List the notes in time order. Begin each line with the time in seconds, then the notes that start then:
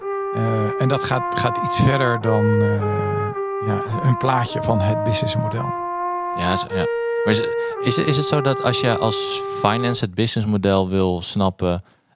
0.00 G4
1.10 F4
2.22 A#4
2.80 G#4
3.33 G4
3.90 F4
4.47 D#4
5.56 F4
6.70 A#4
7.75 G4